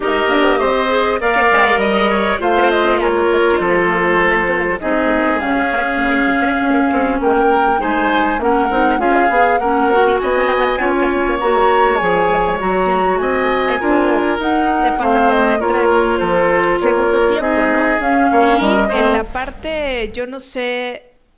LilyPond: <<
  \new Staff \with { instrumentName = "flute" } { \time 4/4 \tempo 4 = 100 dis''2 f''4 dis''4 | f''8 dis''8 cis''4 c''2 | dis''4 f''2. | g''4 gis''4 fis''4 f''4 |
fis''4 gis''2 ais''4 | gis''4 ais''4 gis''2 | fis''4 f''8 dis''8 cis''4 c''4 | cis''4 dis''4 f''4 dis''4 | }
  \new Staff \with { instrumentName = "oboe" } { \time 4/4 ais'4 c''4 d''4 dis''8 cis''8 | c''4 ais'4 a'2 | gis'1 | ais'4 c''4 ais'4 gis'4 |
ais'4 dis''4 cis''2~ | cis''2 dis''4 ais'4~ | ais'4 c''4 ais'4 a'4 | ais'4 gis'4. cis''8 ais'8 c''8 | }
  \new Staff \with { instrumentName = "clarinet" } { \time 4/4 g'4. gis'8 ais'2 | f'1 | dis'4 cis'2.~ | cis'4 dis'4 cis'8 dis'8 f'8 gis'8 |
cis'8 fis'4. f'4 fis'4 | gis'4 fis'2 f'4 | dis'4 c'4 f'2~ | f'4 dis'4 cis'4. c'8 | }
  \new Staff \with { instrumentName = "bassoon" } { \time 4/4 dis'8 d'8 c'4 ais8 gis8 g4 | a4 ais4 f2 | c'4 cis'4 cis4 cis'8 c'8 | ais4 gis4 ais8 c'8 cis'8 b8 |
ais4 b4 cis'4 ais4 | f4 fis4 c'4 d'4 | dis'4 a4 ais4 f4 | ais4 c'4 cis'8 ais8 g8 a8 | }
>>